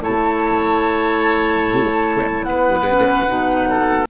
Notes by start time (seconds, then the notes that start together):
0.00 A3 E4 C#5 A5
2.43 B3 B4 F#5
2.88 C#4
3.27 B2 D#4
3.69 A4